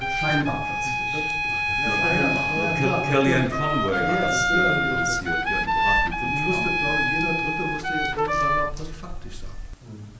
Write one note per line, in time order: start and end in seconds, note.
0.00 0.43 G5
0.45 3.49 G#5
3.50 3.91 D#5
3.91 5.22 F5
5.25 5.44 F#5
5.44 5.66 G#5
5.66 6.10 A5
6.10 7.83 G#5
7.83 8.15 F#5
8.16 8.27 A4
8.27 8.70 D5